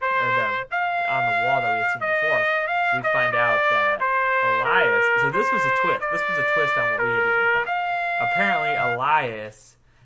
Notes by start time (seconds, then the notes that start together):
0.01 C5
0.71 F5
2.00 D#5
2.67 F5
3.03 D#5
3.31 D5
3.99 C5
4.65 A#4
5.32 C5
6.00 D5
6.98 A#4
7.66 F5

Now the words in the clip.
or the on the wall that we had seen before, we find out that Elias. So this was a twist. This was a twist on what we had even thought. Apparently, Elias.